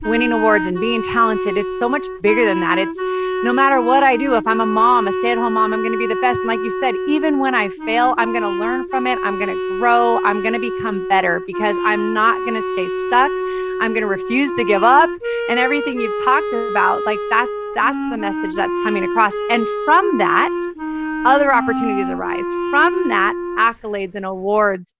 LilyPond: \new Staff \with { instrumentName = "clarinet" } { \time 4/4 \tempo 4 = 81 dis'4 fis'2 e'4 | fis'4 e'8 dis'8 fis'2~ | fis'2~ fis'8 dis'8 f'4 | fis'2.~ fis'8 f'8~ |
f'8 fis'2. f'8~ | f'8 ais'4 gis'2~ gis'8 | cis'8 dis'8 f'4 gis'4 f'4 | dis'4 c'4 f'2 | }